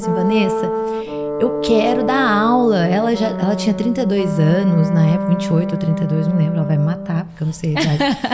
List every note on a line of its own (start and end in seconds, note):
0.00 1.03 A3
1.05 3.11 D3
3.11 4.14 F#3
4.14 7.25 G3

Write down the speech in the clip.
assim: Vanessa, eu quero dar aula. Ela já ela tinha 32 anos, na época, 28 ou 32, não lembro, ela vai me matar, porque eu não sei a idade,